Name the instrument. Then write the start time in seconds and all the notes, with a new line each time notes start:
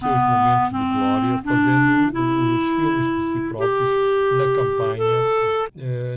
clarinet
0.01 B3
0.71 C4
1.44 D4
2.12 E4
3.58 G4
4.96 A4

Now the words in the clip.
seus momentos de glória fazendo os filmes de si próprios na campanha eh,